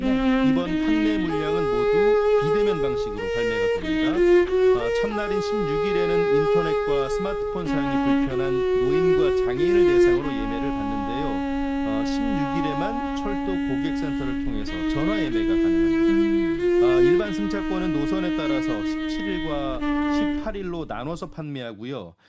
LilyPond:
\new Staff \with { instrumentName = "viola" } { \time 4/4 \tempo 4 = 94 c'4 dis'4 gis'2~ | gis'4 ais'4 dis'8 f'8 fis'8 ais'8 | gis'1 | cis'4 fis'2 f'4 |
cis'1~ | cis'2. dis'4 | e'2 f'4 dis'4~ | dis'2. d'4 | }